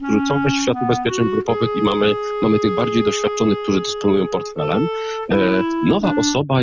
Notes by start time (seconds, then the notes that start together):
0.00 C#4
0.71 B3
1.06 F#4
1.44 G#4
4.54 A4
5.29 E4
5.99 D4